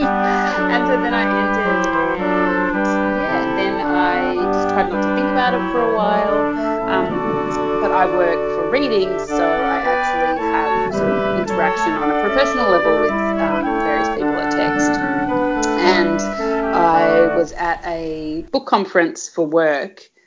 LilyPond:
<<
  \new Staff \with { instrumentName = "flute" } { \time 4/4 \tempo 4 = 110 g'4 a'4 b'4 c''4 | d''8 c''8 b'4 a'2 | g'4 b'4 cis''4 d''4 | e''4 d''2.~ |
d''8 e''8 fis''4 g''4 a''4 | e''4 a''4 fis''8 e''8 d''4 | e''4 g''4 fis''2~ | fis''4 e''2 d''4 | }
  \new Staff \with { instrumentName = "oboe" } { \time 4/4 d'2 g'2 | a'4 g'2 fis'4 | d'4 g'2 a'4~ | a'1~ |
a'4 d''2 cis''4 | b'4 cis''4 d''2~ | d''8 cis''16 b'16 cis''4 a'2 | b'2 a'8 g'8 fis'4 | }
  \new Staff \with { instrumentName = "clarinet" } { \time 4/4 b4 d'2 e'4 | d'2 e'4 d'8 c'8 | b4 d'4 e'4 a8 d'8~ | d'8 cis'8 fis'2.~ |
fis'8 g'8 a'4 b'4 e'8 fis'8 | g'4 a'2~ a'8 g'16 fis'16 | e'2 d'2~ | d'2 cis'4 a4 | }
  \new Staff \with { instrumentName = "bassoon" } { \time 4/4 g4 fis4 g4 fis8 e8 | fis4 g4 c4 d4 | g,4 g4 fis8 e8 fis8 d8 | a8 a,8 d2.~ |
d4 d'8 cis'8 b4 a4 | g4 fis8 a8 d'8 cis'8 b8 a8 | g4 a4 d4 d'8 cis'8 | b8 a8 g4 a4 d4 | }
>>